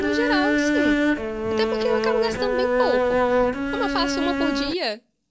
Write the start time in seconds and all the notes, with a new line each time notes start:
0.00 D4
1.17 A3
2.36 B3
3.53 C#4